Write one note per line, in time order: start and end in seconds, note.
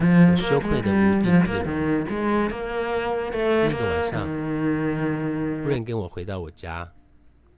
0.00 0.39 F3
0.39 0.60 A#3
0.62 0.83 G#3
0.83 1.24 G3
1.24 1.45 F3
1.45 1.64 A#3
1.64 2.06 D#3
2.09 2.50 G#3
2.50 3.32 A#3
3.32 3.71 A3
3.71 4.12 A#3
4.13 5.76 D#3